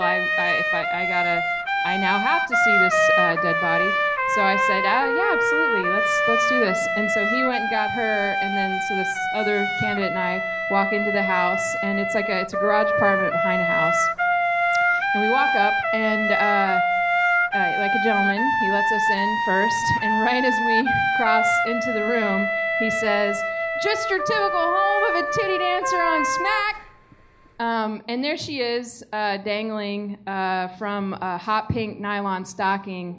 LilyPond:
\new Staff \with { instrumentName = "trumpet" } { \time 4/4 \tempo 4 = 72 dis''4 f''4 g''4 f''8 dis''8 | d''4 c''4 ais'4 d''4 | e''4 g''2 fis''4 | e''2. d''4 |
e''4 f''4 g''4 e''4 | f''4 g''4 a''4 ais''4 | a''4 g''8 f''8 e''2~ | e''4 d''2 c''4 | }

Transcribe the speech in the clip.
I, I if I, I gotta, I now have to see this uh, dead body. So I said, uh, yeah, absolutely, let's let's do this. And so he went and got her, and then so this other candidate and I walk into the house, and it's like a it's a garage apartment behind a house, and we walk up, and uh, like a gentleman, he lets us in first, and right as we cross into the room, he says, "Just your typical home of a titty dancer on smack." Um, and there she is, uh, dangling uh, from a hot pink nylon stocking.